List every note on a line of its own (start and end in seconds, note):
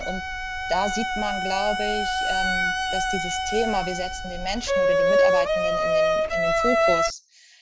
0.00 4.66 F#5
4.67 5.45 C#5
5.45 6.27 D#5
6.29 7.10 E5